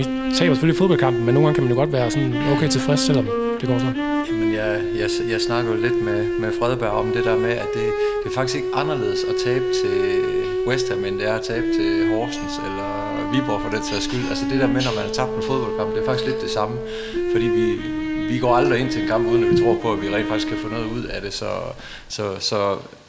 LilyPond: \new Staff \with { instrumentName = "viola" } { \time 4/4 \tempo 4 = 91 c'4 f'2 dis'8 d'8 | c'4 ais8 c'8 d'8 e'8 f'4~ | f'2~ f'8 fis'4 gis'8~ | gis'8 fis'2.~ fis'8~ |
fis'4. e'4 d'4.~ | d'4. cis'4 a4.~ | a2 f'4 dis'4 | f'8 dis'8 f'4 dis'2 | }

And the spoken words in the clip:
I taber selvfølgelig fodboldkampen, men nogle gange kan man jo godt være sådan okay tilfreds, selvom det går sådan. Jamen, jeg, jeg, jeg snakker jo lidt med, med Fredberg om det der med, at det, det er faktisk ikke anderledes at tabe til West Ham, end det er at tabe til Horsens eller Viborg for den sags skyld. Altså det der med, når man har tabt en fodboldkamp, det er faktisk lidt det samme. Fordi vi, vi går aldrig ind til en kamp, uden at vi tror på, at vi rent faktisk kan få noget ud af det. Så, så, så